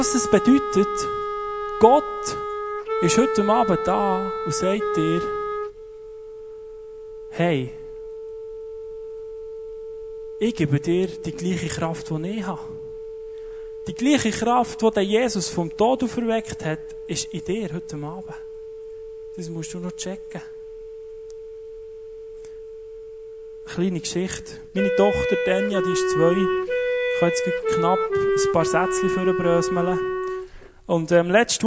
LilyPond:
\new Staff \with { instrumentName = "clarinet" } { \time 4/4 \tempo 4 = 63 gis'2. a'4~ | a'4 gis'4 a'2~ | a'1~ | a'1~ |
a'1~ | a'1~ | a'2 b'4 fis'4 | b'4 a'8 g'8 fis'2 | }